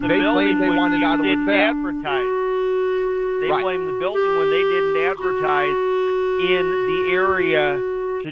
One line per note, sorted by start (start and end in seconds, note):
0.00 2.05 D4
2.05 4.12 F#4
4.12 5.15 G4
5.18 8.25 F#4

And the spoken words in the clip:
the they building claim they when wanted you out of didn't LaSalle. advertise. They Right. blame the building when they didn't advertise in the area to